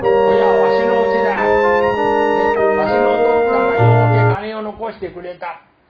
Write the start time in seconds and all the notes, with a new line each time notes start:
0.00 G3 A#3 C#5 A#5
1.36 G#3 D#4 C5 A5
1.62 F4
1.82 A#5
1.95 D4 A#4
2.55 G3 D#4 D#5
2.85 G#3 C5 F5
3.15 A#3 A#4
3.45 C4
3.77 A#2 D4
4.07 G#4